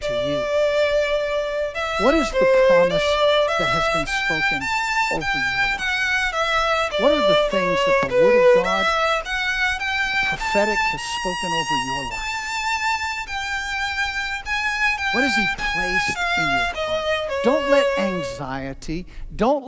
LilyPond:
\new Staff \with { instrumentName = "violin" } { \time 4/4 \tempo 4 = 104 d''2. e''4 | c''4 d''4 e''4 g''4 | a''4 g''4 fis''4 e''4 | d''4 cis''4 b'4 e''4 |
fis''4 g''4 a''4 ais''4~ | ais''4 a''2 g''4~ | g''4 gis''4 g''4 gis''4 | f''4 dis''4 cis''2 | }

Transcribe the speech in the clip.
to you? What is the promise that has been spoken over your life? What are the things that the Word of God and the prophetic has spoken over your life? What has He placed in your heart? Don't let anxiety, don't